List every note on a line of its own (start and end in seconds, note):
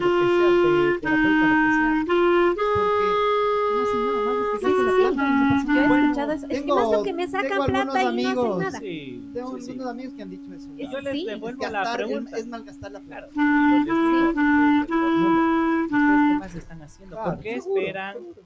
0.00 0.99 F4
1.03 2.06 D#4
2.06 2.55 F4
2.55 4.60 G#4
4.61 5.13 F#4
5.13 5.64 C#4
5.64 6.15 D4
6.15 13.33 C#4
13.34 13.86 D4
13.86 14.33 E4
14.33 14.84 D4
14.88 15.89 E4
15.89 16.40 D4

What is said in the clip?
lo que sea, de terapeuta, lo que sea, porque es que no hacen nada más lo que Sí, gasta sí, la sí. plata y no pasa yo nada. he Bueno, escuchado eso. Es que tengo- más lo que me tengo sacan plata y no amigos- hacen nada. Sí, Tengo sí, sí. algunos amigos que han dicho eso. Es- Yo les sí, devuelvo es la gastar, pregunta. es malgastar la plata. Claro, y yo les Sí. digo, les reformulo. ¿Y ustedes qué más están haciendo? Claro, ¿Por qué seguro, esperan seguro.